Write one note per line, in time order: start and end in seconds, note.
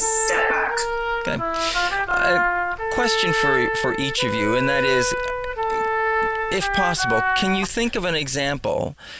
0.00 0.69 A4
0.69 1.38 A#4
1.38 1.73 E4
1.73 1.89 F4
1.89 2.06 G4
2.06 2.76 F4
2.78 4.18 A4
4.18 5.56 B4
5.56 6.60 A4
6.60 6.95 G4
6.97 7.67 F#4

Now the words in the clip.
step back. Okay. Uh, question for for each of you, and that is if possible, can you think of an example